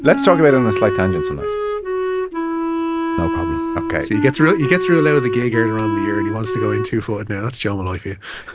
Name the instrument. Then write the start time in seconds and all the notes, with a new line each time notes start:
clarinet
0.00 C#4
0.45 F#4
1.37 G#4
1.81 F#4
2.32 E4
4.09 D4
4.36 E4
4.58 F#4
5.49 E4
6.41 F#4